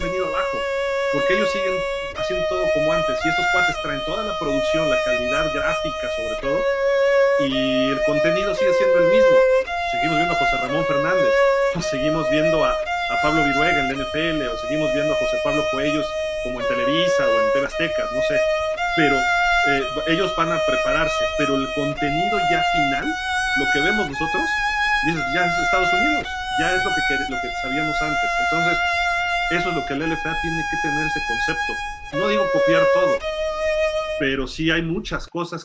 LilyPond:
\new Staff \with { instrumentName = "violin" } { \time 4/4 \tempo 4 = 56 cis''2 dis''4 f''8 dis''8~ | dis''2 cis''4 dis''4 | c''4 f''4 cis''4 dis''4 | f''4 dis''2~ dis''8 cis''8~ |
cis''8 dis''4 f''4 dis''4.~ | dis''8 f''4 fis''4 gis''4 f''8~ | f''8 fis''4 f''2~ f''8 | gis''2 cis''4 dis''4 | }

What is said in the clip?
venido abajo, porque ellos siguen haciendo todo como antes y estos cuates traen toda la producción, la calidad gráfica sobre todo, y el contenido sigue siendo el mismo. Seguimos viendo a José Ramón Fernández o seguimos viendo a, a Pablo Viruega en la NFL o seguimos viendo a José Pablo Coellos como en Televisa o en TV Azteca, no sé, pero eh, ellos van a prepararse, pero el contenido ya final, lo que vemos nosotros, dices, ya es Estados Unidos, ya es lo que, lo que sabíamos antes. Entonces, eso es lo que el LFA tiene que tener ese concepto. No digo copiar todo, pero sí hay muchas cosas